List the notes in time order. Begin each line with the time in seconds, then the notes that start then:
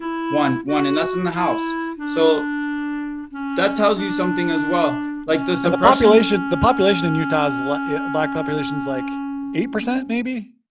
0.00 E4
0.65 F#4
1.32 E4
1.96 D4
3.31 C#4
3.94 D4
5.26 C#4